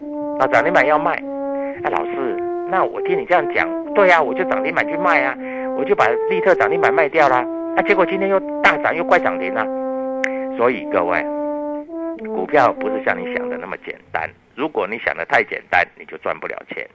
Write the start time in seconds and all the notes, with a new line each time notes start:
0.00 D4
1.16 C#4
1.74 F4
2.94 G4
3.29 F4
3.55 E4
3.84 D4
4.16 C4
4.75 D4
5.33 C4
5.93 A4
6.49 G4
7.13 E4
8.32 D4
8.88 C4
10.70 D4
11.87 E4
12.16 A3
12.46 D4
12.74 C4
13.07 B3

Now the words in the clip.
啊，涨停板要卖，啊，老师，那我听你这样讲，对啊，我就涨停板去卖啊，我就把利特涨停板卖掉啦，啊，结果今天又大涨又快涨停了，所以各位，股票不是像你想的那么简单，如果你想的太简单，你就赚不了钱。